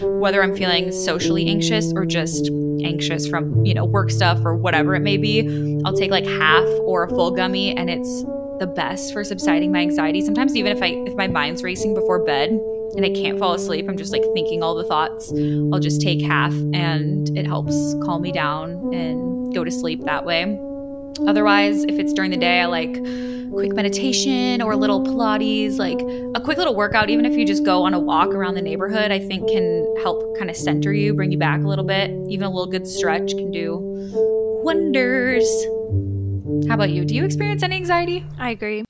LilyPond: \new Staff \with { instrumentName = "tuba" } { \time 4/4 \tempo 4 = 51 g8 fis8 e4 d4 a,4 | d4 g8 a8 b4 cis'4 | d'4 b4 a4 g4 | a4 d2 d'8 cis'8 |
b4 cis'4 d'4 b4 | g4 c'4 b8 cis'8 d'4 | g4 a4 d4 fis4 | g4 a8 g8 a8 g,8 d4 | }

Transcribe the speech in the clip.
whether I'm feeling socially anxious or just anxious from, you know, work stuff or whatever it may be. I'll take like half or a full gummy and it's the best for subsiding my anxiety. Sometimes even if I if my mind's racing before bed and I can't fall asleep, I'm just like thinking all the thoughts. I'll just take half and it helps calm me down and go to sleep that way. Otherwise, if it's during the day, I like quick meditation or a little Pilates, like a quick little workout, even if you just go on a walk around the neighborhood, I think can help kind of center you, bring you back a little bit. Even a little good stretch can do wonders. How about you? Do you experience any anxiety? I agree.